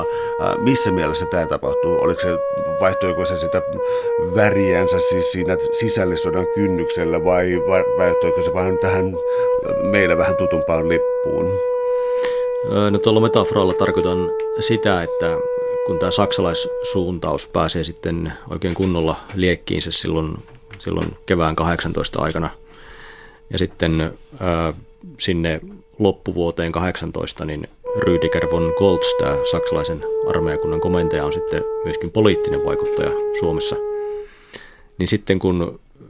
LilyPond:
\new Staff \with { instrumentName = "horn" } { \time 4/4 \tempo 4 = 56 ais'4. b'8 cis''4. b'16 ais'16 | b'4 ais'2 b'4 | ais'8 b'8 cis''4 b'2 | a'2 b'2 |
a'1~ | a'1~ | a'2 b'2 | a'2 gis'2 | }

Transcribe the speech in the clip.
Äh, missä mielessä tämä tapahtuu? Oliko se, vaihtoiko se sitä väriänsä siis siinä sisällissodan kynnyksellä vai vaihtoiko se vähän tähän meille vähän tutumpaan lippuun? No tuolla metaforalla tarkoitan sitä, että kun tämä saksalaissuuntaus pääsee sitten oikein kunnolla liekkiinsä silloin, silloin kevään 18 aikana ja sitten ää, sinne loppuvuoteen 18, niin Rüdiger von Goltz, tämä saksalaisen armeijakunnan komentaja, on sitten myöskin poliittinen vaikuttaja Suomessa. Niin sitten kun